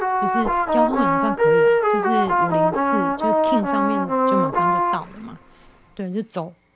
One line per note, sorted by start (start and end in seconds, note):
0.00 0.45 F#4
0.47 0.67 F4
0.67 0.90 D#4
0.94 1.38 C#4
1.38 1.82 A#4
1.82 2.03 G#4
2.03 2.26 F#4
2.28 2.50 F4
2.50 2.72 D#4
2.74 3.19 C#4
3.19 3.62 D#4
3.62 4.07 C#4
4.07 4.52 C4
4.54 4.99 F4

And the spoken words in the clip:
就是交通也还算可以啊，就是五零四，就是 King 上面就马上就到了嘛，对，就走。